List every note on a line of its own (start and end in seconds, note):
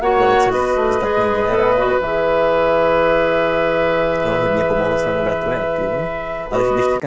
0.00 0.50 A#3
0.00 1.01 F#4
0.00 0.52 C#5
0.00 0.50 F#5
0.50 0.75 B3
0.50 7.00 B4
0.50 2.00 D#5
0.75 1.00 A3
1.01 1.48 G#3
1.01 1.49 G#4
1.48 1.98 B3
1.48 1.74 A4
1.77 2.00 F#4
2.00 6.51 E3
2.00 6.50 G#4
2.00 6.50 E5
6.50 7.00 B3
6.50 7.00 F#4
6.50 7.00 D#5